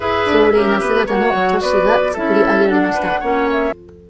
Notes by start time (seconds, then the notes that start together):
0.00 E4 G#4 B4 E5
0.25 D4
0.53 C#4 G4 A#4
0.79 B3 B4
1.06 A#3 F#4 C#5 F#5
1.33 F#3
1.61 B3 B4 D5
2.12 C#4 E4 A4 E5
2.66 D4 F#5
2.94 B4
3.20 A#3 C#4 C#5
3.51 E5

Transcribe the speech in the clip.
壮麗な姿の都市が作り上げられました。